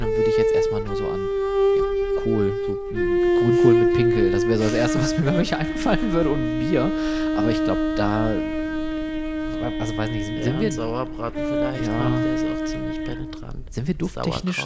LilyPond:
\new Staff \with { instrumentName = "viola" } { \time 4/4 \tempo 4 = 143 a'2 g'2~ | g'2. f'4~ | f'2. dis'4~ | dis'8 d'8 dis'2.~ |
dis'1~ | dis'1~ | dis'2. d'4 | dis'1 | }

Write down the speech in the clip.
dann würde ich jetzt erstmal nur so an, ja, Kohl, so Grünkohl mit Pinkel. Das wäre so das Erste, was mir, glaube ich, einfallen würde und Bier. Aber ich glaube, da, äh, also weiß nicht, sind, Ja, sind, wir, Sauerbraten vielleicht Ja. noch, der ist auch ziemlich penetrant. sind wir dufttechnisch